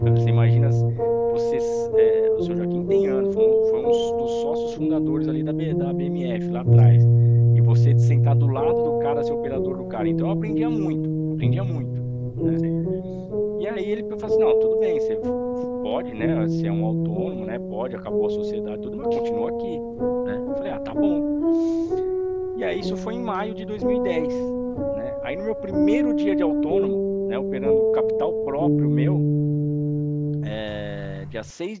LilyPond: \new Staff \with { instrumentName = "tuba" } { \time 4/4 \tempo 4 = 63 ais,4 ais4 a8 f8 g8 a8 | ais4 dis4 f4 ais,4~ | ais,4 ais4 fis8 e8 dis4 | b,4 e8 fis8 gis4 a4 |
b4 e4 fis4 gis4 | ais4 b8 cis'8 d'8 e'8 fis'4 | fis4 b4 cis'4 d'4 | g4 a4 d2 | }